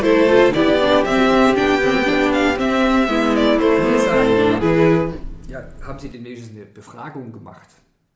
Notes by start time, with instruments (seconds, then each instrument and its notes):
0.00 cello A3, viola E4, violin A4 C5
0.27 viola F4
0.53 cello B3, viola E4, violin G4 D5
0.81 viola D4
1.04 cello C4, viola C4, violin E5
1.55 cello B3, viola D4, violin G5
1.81 viola C4
2.04 viola D4
2.32 violin F5
2.55 viola C4, cello C4, violin E5
3.08 cello G#3, viola B3, violin E4
3.35 violin D5
3.58 viola A3, cello A3, violin C5
3.81 viola B3
4.10 cello A2, viola C4, violin A4
4.36 viola D4
4.59 cello E3, viola E4, violin G#4 B4